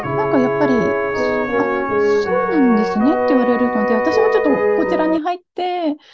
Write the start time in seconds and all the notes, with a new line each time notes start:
0.00 C#3 E4 G#4 C#5
0.77 C#4
1.12 B3 D#4
1.48 A#3 C#4 F#4
1.89 G#3 G#4
2.25 F#3 F#4 A#4
2.98 B3 B4 D#5
4.11 A3
4.45 G#3 G#4
4.82 F#3 D#4